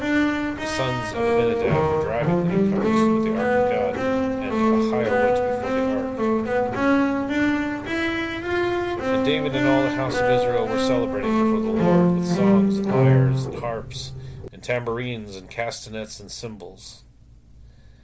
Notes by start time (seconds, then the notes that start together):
0.00 D4
0.57 D#4
1.13 A#3
1.70 D#3
2.25 F3
2.50 G3
2.83 A3
3.38 B3
3.96 C4
4.50 A3
5.07 B3
5.62 C4
6.18 A3
6.45 B3
6.74 C#4
7.28 D4
7.86 E4
8.42 F4
8.99 C4
9.52 D4
10.12 B3
10.66 C4
11.22 A3
11.79 F3
12.34 G3
12.90 C3